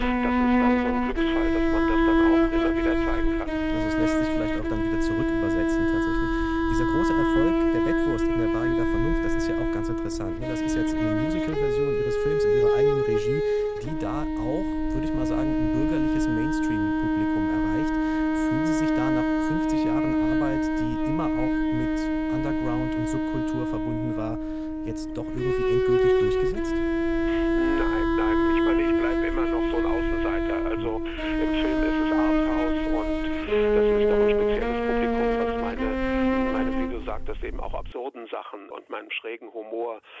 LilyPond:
\new Staff \with { instrumentName = "viola" } { \time 4/4 \tempo 4 = 52 b4 e'2 dis'4 | e'1~ | e'4 dis'4 gis'2 | dis'1~ |
dis'1~ | dis'2 fis'4 e'4~ | e'2. dis'4~ | dis'4 gis4 ais4 c'4 | }